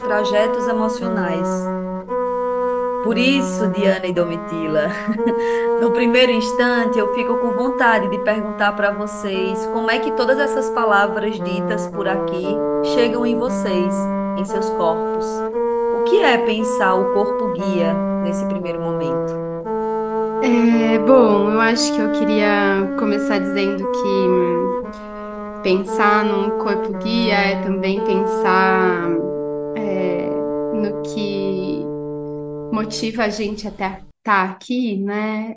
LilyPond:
\new Staff \with { instrumentName = "bassoon" } { \time 4/4 \tempo 4 = 58 b4 fis4 b4 fis4 | gis4 ais4 b2 | gis4 a2 f8 e8 | d4 g4 a4 ais4 |
b4 g4 e4 a4 | d4 d'4 cis'4 b4 | gis4 a4 fis4 a4 | d1 | }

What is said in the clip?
trajetos emocionais. Por isso, Diana e Domitila, no primeiro instante eu fico com vontade de perguntar para vocês como é que todas essas palavras ditas por aqui chegam em vocês, em seus corpos. O que é pensar o corpo guia nesse primeiro momento? É, bom, eu acho que eu queria começar dizendo que Pensar num corpo guia é também pensar é, no que motiva a gente até estar tá aqui, né?